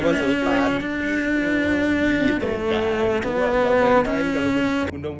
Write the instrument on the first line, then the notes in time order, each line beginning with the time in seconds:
cello
0.00 C#4
0.80 D4
2.40 A3
3.23 B3
4.05 C#4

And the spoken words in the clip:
mah sultan bro. Iya kan, gue mah nggak main-main kalau undang